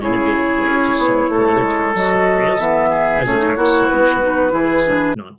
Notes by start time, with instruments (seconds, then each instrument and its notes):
0.00 bassoon C#3, clarinet E4, oboe G#4, flute C#5
0.63 bassoon C#4
0.98 bassoon B3
1.28 bassoon A3, oboe A4
1.62 bassoon G#3
1.94 bassoon F#3, clarinet F#4, flute D#5
2.58 bassoon E3, clarinet B3, flute E5
2.89 oboe G#4
3.24 bassoon A3, clarinet C#4, flute C#5
3.37 clarinet D#4
3.55 bassoon A#3, clarinet E4, oboe F#4
3.87 bassoon B3, flute B4
4.21 clarinet D#4
4.50 bassoon E3, clarinet E4, oboe G#4
4.86 clarinet D4